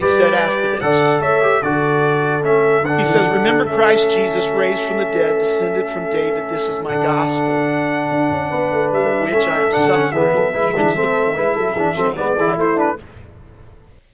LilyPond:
<<
  \new Staff \with { instrumentName = "trumpet" } { \time 4/4 \tempo 4 = 148 d''2 fis''4 e''4 | d''2 e''4 fis''4~ | fis''4 e''2.~ | e''1~ |
e''4 fis''2.~ | fis''2 e''2 | fis''4 e''2.~ | e''2 d''4 c''8 b'8 | }
  \new Staff \with { instrumentName = "horn" } { \time 4/4 b'2 d''4 cis''4 | a'1~ | a'1~ | a'1~ |
a'1~ | a'4 b'2 a'4~ | a'4 gis'8 a'8 b'8 gis'8 a'4 | b'8 a'8 gis'8 a'8 b'8 gis'8 e'4 | }
  \new Staff \with { instrumentName = "trombone" } { \time 4/4 g'2 a'4. g'8 | fis'2 cis'4 d'4~ | d'4 cis'2.~ | cis'1~ |
cis'4 d'2.~ | d'2. cis'4 | d'8 cis'8 b4 e'8 d'8 c'4 | e'4 d'8 c'8 b8 e'4 d'8 | }
  \new Staff \with { instrumentName = "tuba" } { \time 4/4 g2 d4 a4 | d2 a4 d8 e8 | fis8 d8 a2.~ | a1~ |
a4 d2. | d'8 cis'8 b8 a8 g4 a4 | d4 e8 fis8 gis8 e8 a4 | gis8 fis8 e8 fis8 gis8 e8 a4 | }
>>